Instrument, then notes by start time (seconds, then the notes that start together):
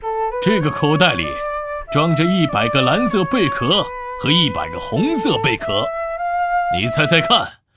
flute
0.02 A4
0.31 B4
0.60 C#5
1.22 D5
1.87 E5
2.48 D5
3.09 C#5
3.70 B4
4.95 A4
5.59 E5
6.17 F5
6.82 E5